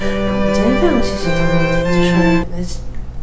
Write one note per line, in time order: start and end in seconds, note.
0.00 1.19 G3
0.00 1.84 G4
0.00 1.22 B4
0.00 1.22 D5
1.22 1.84 E3
1.22 2.43 C5
1.22 1.83 G5
1.84 2.43 F3
1.84 2.14 F4
1.84 2.43 A5
2.14 2.43 E4